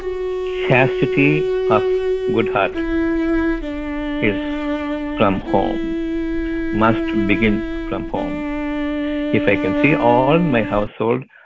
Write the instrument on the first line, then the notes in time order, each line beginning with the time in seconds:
viola
0.00 F#4
2.74 E4
3.61 D4
5.45 E4
8.14 D4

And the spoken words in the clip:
chastity of good heart is from home, must begin from home. If I can see all my household